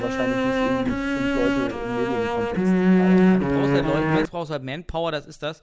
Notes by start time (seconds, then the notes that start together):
0.00 C4
0.88 C#4
1.70 A#3
2.55 F#3
3.40 C#3
3.83 D#3